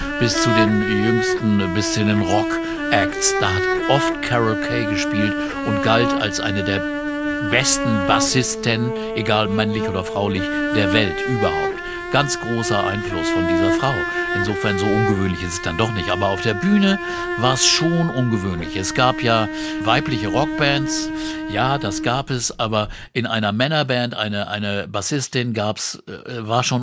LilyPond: \new Staff \with { instrumentName = "cello" } { \time 4/4 \tempo 4 = 87 d'8 e'8 fis'4 e'2 | d'8 g'8 fis'8 e'8 d'2 | cis'4 d'2 cis'4 | a2. d'4 |
g'4 f'2 e'4 | f'4 g'4 f'2~ | f'2. dis'4~ | dis'1 | }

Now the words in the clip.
bis zu den jüngsten, bis zu den Rock-Acts. Da hat oft Carol Kay gespielt und galt als eine der besten Bassisten, egal männlich oder fraulich, der Welt überhaupt. Ganz großer Einfluss von dieser Frau. Insofern so ungewöhnlich ist es dann doch nicht. Aber auf der Bühne war es schon ungewöhnlich. Es gab ja weibliche Rockbands, ja, das gab es, aber in einer Männerband eine, eine Bassistin gab's, äh, war schon